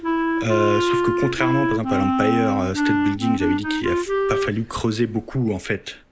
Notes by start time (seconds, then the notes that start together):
0.00 E4
0.46 F4
1.35 E4
1.81 C4
2.73 D4
3.17 C4
3.37 D4
3.60 D#4
3.81 F4
4.05 G4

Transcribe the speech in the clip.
Euh, sauf que contrairement, par exemple, à l'Empire euh, State Building, j'avais dit qu'il a pas fallu creuser beaucoup en fait.